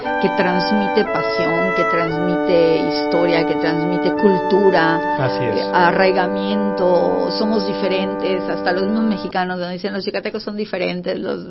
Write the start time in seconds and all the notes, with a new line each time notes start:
0.00 B3 D4 B4 G5
1.03 C#4 E4 A4 E5
2.07 D4 F#5
4.16 F#3 A5
5.18 G3 B4 G5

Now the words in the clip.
que transmite pasión, que transmite historia, que transmite cultura, eh, arraigamiento, somos diferentes, hasta los mismos mexicanos donde dicen los yucatecos son diferentes, los